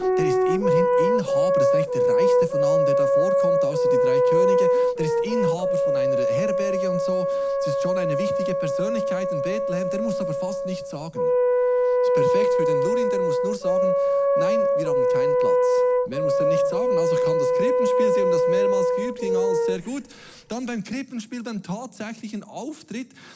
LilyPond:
\new Staff \with { instrumentName = "horn" } { \time 4/4 \tempo 4 = 97 fis'4 b'4 cis''4 b'4 | cis''2 b'2 | ais'8 b'8 cis''2.~ | cis''1~ |
cis''2 b'2~ | b'2 cis''2 | b'2 cis''4 b'4~ | b'2. ais'4 | }